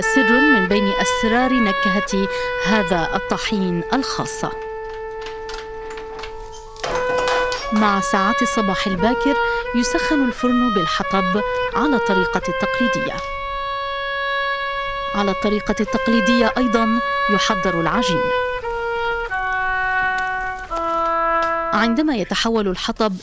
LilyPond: \new Staff \with { instrumentName = "oboe" } { \time 4/4 \tempo 4 = 87 a'4 b'4 cis''4 b'4~ | b'4 a'2.~ | a'2 b'4 cis''4~ | cis''4 ais'4 b'4 dis''4 |
cis''8 b'8 ais'4 c''4 cis''4~ | cis''2. c''4 | cis''2 b'4 ais'4 | fis'2 e'2 | }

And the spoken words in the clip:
سر من بين أسرار نكهة هذا الطحين الخاصة. مع ساعات الصباح الباكر يسخن الفرن بالحطب على الطريقة التقليدية. على الطريقة التقليدية أيضا يحضر العجين. عندما يتحول الحطب